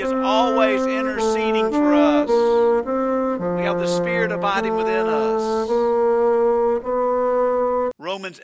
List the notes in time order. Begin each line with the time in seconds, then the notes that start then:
0.00 C4
1.15 A3
1.70 D4
2.26 A#3
2.85 C4
3.38 F3
4.54 A3
5.67 A#3
6.82 B3